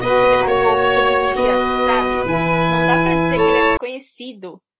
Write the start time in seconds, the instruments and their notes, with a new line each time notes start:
0.00 tuba B3, saxophone F#4, violin B4, oboe D#5
0.46 tuba A#3, oboe C#5, violin C#5
1.35 tuba B3, violin B4, oboe D#5
2.25 tuba E3, saxophone E4, oboe G#5
3.35 tuba A3, violin C#5, oboe A5